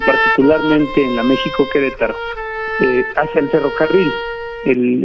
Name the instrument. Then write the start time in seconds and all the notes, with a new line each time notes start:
oboe
0.00 A4
0.40 A#4
0.78 C5
1.98 A#4
2.35 A4
3.15 A#4